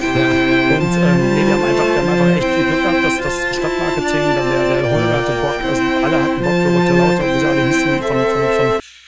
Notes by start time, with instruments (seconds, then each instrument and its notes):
0.00 cello C3, viola E4, violin C5 G5
0.78 cello F3, viola F4, violin A5
1.20 cello G3
1.59 cello A3
2.02 cello F3
2.39 cello C4, viola E4, violin G5
3.18 cello F4, viola F4, violin A5
3.60 cello E4
3.98 cello D4, violin D5
4.38 cello C4
4.79 cello A#3, violin G5
5.61 cello C4, viola E4, violin C5
6.39 cello F3, viola F4, violin A5
7.20 cello C4, viola E4, violin G5
8.00 viola A4, violin E5